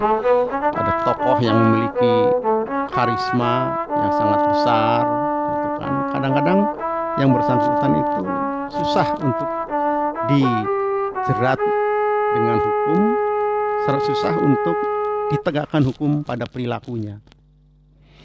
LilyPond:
\new Staff \with { instrumentName = "trombone" } { \time 4/4 \tempo 4 = 124 a8 b8 cis'16 d'16 e'4 d'8 cis'4 | b4 a8 cis'8 fis'4 e'4 | d'1 | cis'4 d'4 e'4 d'4~ |
d'4 cis'4 d'4 e'4 | d'4 e'8 fis'8 g'4 fis'4 | gis'1~ | gis'1 | }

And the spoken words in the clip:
Ada tokoh yang memiliki karisma yang sangat besar, gitu kan. Kadang-kadang yang bersangkutan itu susah untuk dijerat dengan hukum susah untuk ditegakkan hukum pada perilakunya.